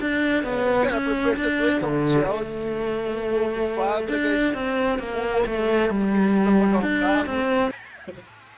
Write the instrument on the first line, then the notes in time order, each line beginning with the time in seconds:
cello
0.00 D4
0.43 B3
0.90 C#4
1.36 D4
1.81 D3
2.26 A3
4.08 D4
4.54 C4
4.98 A#3
5.46 A3
5.89 G3
6.81 D4
7.26 C4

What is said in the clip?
Cara, pra mim vai ser 2x1 Chelsea, um gol do Fábregas, um gol do William porque ele precisa pagar o carro.